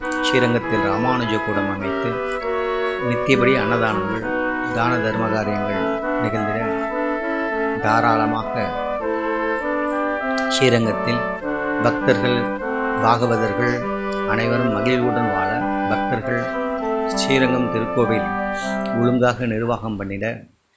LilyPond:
<<
  \new Staff \with { instrumentName = "flute" } { \time 4/4 \tempo 4 = 100 b'2. e''4~ | e''4 d''4 cis''4 b'4~ | b'4 e''2.~ | e''4 fis''4 e''8 d''8 c''4 |
d''4 e''4 d''4 c''4 | b'4 c''4 d''2 | e''4 fis''4 g''4 e''4~ | e''4 d''2 e''4 | }
  \new Staff \with { instrumentName = "oboe" } { \time 4/4 fis'4 gis'8 a'8 gis'4 ais'8 b'8 | cis''4. b'4 ais'8 fis'4 | gis'8 a'8 b'4 fis'8 gis'8 a'4~ | a'2 b'4 a'4~ |
a'8 g'4. a'4 fis'4 | g'4 fis'4 g'4 b'4 | c''8 b'8 a'4 b'4 g'4 | a'2 g'2 | }
  \new Staff \with { instrumentName = "clarinet" } { \time 4/4 dis'4 e'2 g'4 | fis'4. g'4 fis'16 e'16 dis'4 | e'4 b8 cis'8 d'8 b8 cis'8 d'8 | e'8 cis'8 d'4 b4 e'4 |
d'4 c'4 a4 d'4~ | d'4 c'4 b8 d'8 g'4~ | g'4 d'2 c'4~ | c'2 b4 g4 | }
  \new Staff \with { instrumentName = "bassoon" } { \time 4/4 b4 e4 e'8 d'8 cis'8 b8 | ais4 b8 g8 e8 fis8 b,4 | e8 fis8 gis8 a8 b8 gis8 a8 b8 | cis'8 a8 d'4 gis4 a4 |
b4 c'4 fis4 d4 | g4 a4 b4 g4 | c'4 d'4 g4 c'8 b8 | a8 g8 f4 g4 c4 | }
>>